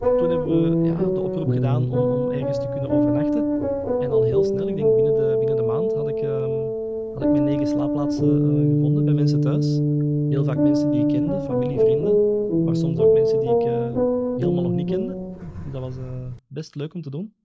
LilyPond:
\new Staff \with { instrumentName = "tuba" } { \time 4/4 \tempo 4 = 125 b4 e4 fis4 b,4 | b4 cis'4 d'4. cis'8 | b8 a8 g4 a2~ | a2. d'4~ |
d'4 d2.~ | d2 d'4. cis'8 | b8 a8 gis4 e4 a4 | ais4 b4 f4 fis4 | }